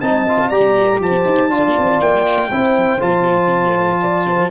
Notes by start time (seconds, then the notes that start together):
0.00 C4 D#4 D#5 A5
0.28 F4
0.48 G3 G4 D5 A#5
1.00 F3 C5 A5
1.25 D#4
1.49 D4 F4 D5
1.77 C4
2.00 A#3 G5
2.51 C4 E4 C5
2.99 F3 F4 A5
4.01 D5
4.27 C5